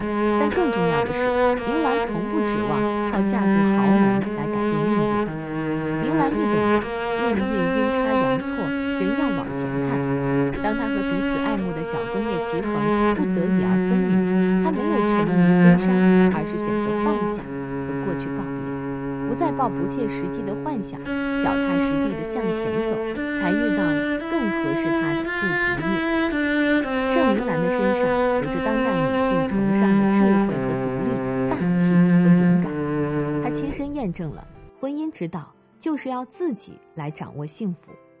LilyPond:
\new Staff \with { instrumentName = "cello" } { \time 4/4 \tempo 4 = 57 gis8 ais8 b8 ais8 gis4 g4 | gis4 dis4 gis8 ais8 c'4 | cis'4 cis4 cis'4 ais4 | gis8 fis4. gis8 f8 fis8 gis8~ |
gis8 cis2.~ cis8 | cis'4 a4 d'4 e'4 | f'8 e'8 d'8 c'8 b4 c'4 | g4 c4 f4 d4 | }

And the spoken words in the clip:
但更重要的是，明兰从不指望靠嫁入豪门来改变命运。明兰亦懂得命运阴差阳错，人要往前看。当他和彼此爱慕的小公爷齐衡不得已而分离，他没有沉溺于悲伤，而是选择放下和过去告别，不再抱不切实际的幻想，脚踏实地的向前走，才遇到了更合适他的顾廷烨。盛明兰的身上有着当代女性崇尚的智慧和独立、大气和勇敢，她亲身验证了婚姻之道就是要自己来掌握幸福。